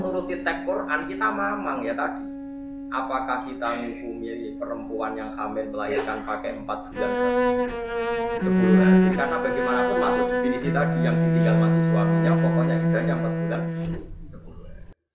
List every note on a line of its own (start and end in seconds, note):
0.00 6.95 C#4
6.96 7.69 B3
7.69 8.40 A#3
8.40 9.14 F#3
9.15 10.61 B3
10.64 13.93 E3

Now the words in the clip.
nuruti teks Quran kita mamang ya tadi. Apakah kita menghukumi perempuan yang hamil melahirkan pakai empat bulan berapa? Sepuluh hari. Karena bagaimanapun masuk definisi tadi yang ditinggal mati suaminya, pokoknya idahnya empat bulan sepuluh hari.